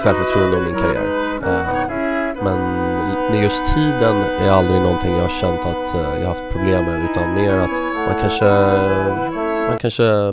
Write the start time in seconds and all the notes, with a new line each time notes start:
0.00 D#4 F#4 B4 D#5
0.26 E4
0.50 F#4 C#5
0.71 F#3 E4 A#4
0.93 G#3 D#4 B4
1.38 A#3 C#4 F#4
1.44 F#5
1.64 B3 D#4
1.73 C#5
1.87 C#4 E4 G#4 E5
2.34 B3 D#4 B4 F#5
6.53 E4 G#5
7.01 D#4
7.45 C#4 C#5
7.68 B3
7.93 A3 F#5
8.38 B3 D#4 B4
8.86 E3 E4 G#5
9.06 F#5
9.31 A3 C#5 E5